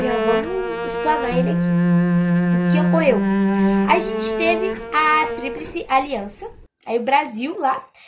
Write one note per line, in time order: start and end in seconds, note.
0.00 0.43 A3
0.43 1.30 A#3
1.30 3.04 F3
3.05 3.89 G3
3.89 4.76 A3
4.77 5.64 A#3